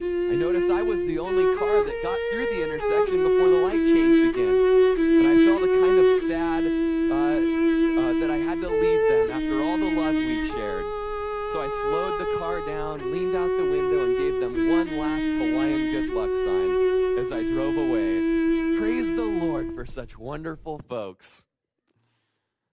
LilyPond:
\new Staff \with { instrumentName = "viola" } { \time 4/4 \tempo 4 = 97 f'2 fis'8 gis'8 ais'4~ | ais'8 gis'8 fis'4 e'4 fis'4 | e'4 fis'4 e'2~ | e'2 a'4 dis'4~ |
dis'4 gis'2.~ | gis'4 fis'2~ fis'8 e'8 | dis'2 fis'2 | e'1 | }